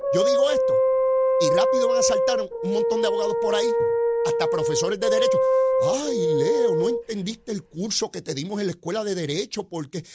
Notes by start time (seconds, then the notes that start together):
0.00 C#5
0.48 C5
2.51 A#4
5.00 C5
6.04 A#4